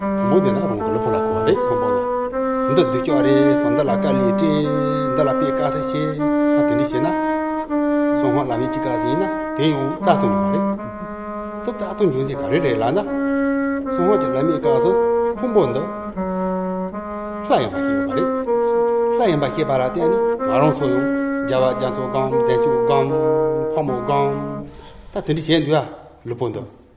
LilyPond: \new Staff \with { instrumentName = "bassoon" } { \time 4/4 \tempo 4 = 78 g4 a4 b4 c'4 | d'4 g4 c'2 | d'4 dis'4 d'4 dis'4~ | dis'4 g4 gis2 |
cis4 cis'4 c'4 ais4 | gis4 fis4 gis4 cis'8 c'8 | ais4 gis4 ais8 c'8 cis'4 | gis4 ais4 dis4 gis4 | }